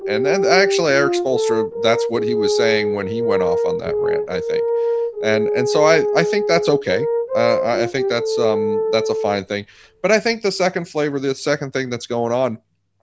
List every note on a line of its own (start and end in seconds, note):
0.00 0.86 G4
0.88 1.28 F4
1.28 1.70 A4
1.71 2.12 A#4
2.12 2.98 G#4
2.99 3.83 A#4
3.83 4.25 G#4
4.29 5.13 A#4
5.13 6.84 G#4
6.85 7.27 A#4
7.27 7.70 C5
7.71 7.92 F4
7.94 8.14 G4
8.14 9.42 A4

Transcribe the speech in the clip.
And then actually, Erik Spoelstra, that's what he was saying when he went off on that rant. I think and and so I I think that's okay. Uh, I think that's um that's a fine thing. But I think the second flavor, the second thing that's going on,